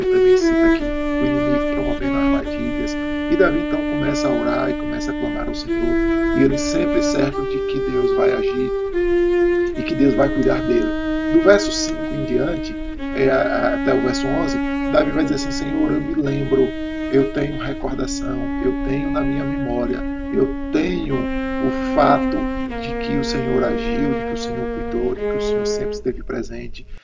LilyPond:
\new Staff \with { instrumentName = "viola" } { \time 4/4 \tempo 4 = 74 fis'8 e'8 d'4. cis'8 d'4~ | d'2. e'4 | d'4 g'2 f'4 | dis'1 |
cis'1 | dis'2 cis'2~ | cis'2 c'2 | ais2. gis4 | }